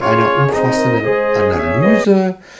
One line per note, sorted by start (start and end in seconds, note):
0.00 0.53 C#4
0.00 0.47 F4
0.00 0.76 G#4
0.00 0.52 C#5
0.51 1.02 C4
0.51 1.03 D#4
0.51 1.55 D#5
0.76 1.02 A#4
1.02 1.54 G#3
1.02 2.05 G#4
1.02 1.54 C5
1.54 1.80 C#4
1.54 2.05 C#5
1.54 1.81 E5
1.81 2.05 B3
1.81 2.05 D#5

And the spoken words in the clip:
einer umfassenden Analyse